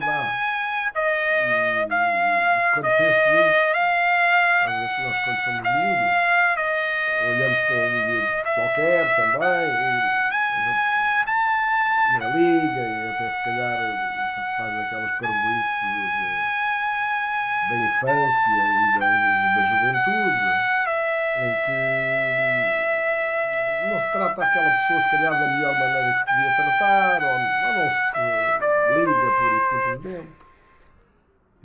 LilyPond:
\new Staff \with { instrumentName = "trumpet" } { \time 4/4 \tempo 4 = 64 gis''4 dis''4 f''4 dis''4 | f''4 fis''4 f''4 dis''4~ | dis''4 e''4 fis''4 gis''4 | a''4 fis''2.~ |
fis''16 gis''2. a''8.~ | a''16 g''4 fis''4 e''4.~ e''16~ | e''2 g''4 fis''4 | g''4 fis''4 e''8 d''8 c''4 | }